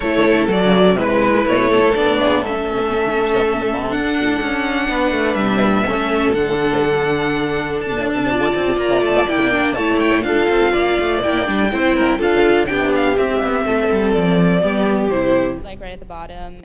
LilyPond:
<<
  \new Staff \with { instrumentName = "violin" } { \time 4/4 \tempo 4 = 123 cis''4 d''4 b'4 cis''4 | d''4 e''2. | fis''2. e''4~ | e''4 fis''2. |
a''2 ais''8 a''8 g''4 | a''8 g''8 f''2 g''4~ | g''4 f''4 g''8 f''8 e''4~ | e''4 d''2 c''4 | }
  \new Staff \with { instrumentName = "violin" } { \time 4/4 a'2 b'4. a'8~ | a'8 gis'8 a'2.~ | a'2 b'2 | a'1~ |
a'4 d''2. | cis''4 a'4 d''2 | c''8 ais'8 a'4 g'2 | a'2 g'2 | }
  \new Staff \with { instrumentName = "viola" } { \time 4/4 e'4 fis'4 e'2 | d'4 cis'2. | d'1 | cis'4 d'2.~ |
d'4 f'2 e'8 d'8 | e'4 f'2 e'8 d'8 | e'4 f'4 d'4 c'4~ | c'2 b4 e'4 | }
  \new Staff \with { instrumentName = "cello" } { \time 4/4 a4 fis4 gis4 a4 | b4 a2. | d'4 cis'4 b8 a8 g4 | a4 d2. |
d'4. c'8 ais8 a8 ais4 | a4 d'8 c'8 ais8 a8 ais8 g8 | c'4 d'4 b4 c'8 b8 | a8 g8 f4 g4 c4 | }
>>